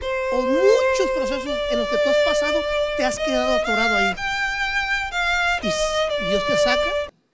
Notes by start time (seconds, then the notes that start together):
0.01 C5
1.45 D5
3.16 D#5
3.64 F5
4.16 G5
5.11 F5
5.62 D#5
6.09 D5